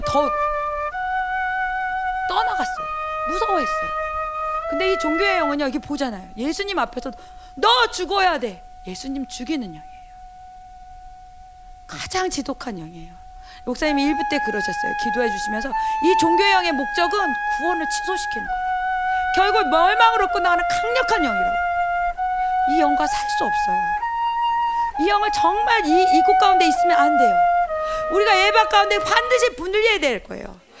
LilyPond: \new Staff \with { instrumentName = "flute" } { \time 4/4 \tempo 4 = 65 d''4 fis''2 dis''4~ | dis''4 e''4 fis''2~ | fis''1~ | fis''2. gis''4~ |
gis''4 a''4 gis''2 | fis''2 f''2 | fis''4 gis''4 ais''4 gis''4 | fis''4 f''4 dis''2 | }